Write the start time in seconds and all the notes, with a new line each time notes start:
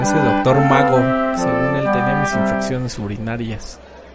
0.00 G3 D4 B4 G5
0.44 A3 C4 A4 F5
0.70 B3
0.93 C4 G4 E5
1.36 F3 A4 D5
1.83 G3 B3 G4
2.29 C3 G3 E5